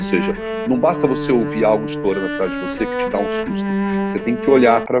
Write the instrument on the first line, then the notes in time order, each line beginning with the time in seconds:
cello
0.00 G3
0.36 A3
0.69 D3
2.09 D4
2.43 C#4
2.77 B3
3.11 A3
3.47 G3
4.19 A3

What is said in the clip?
seja, não basta você ouvir algo estourando atrás de você que te dá um susto, você tem que olhar para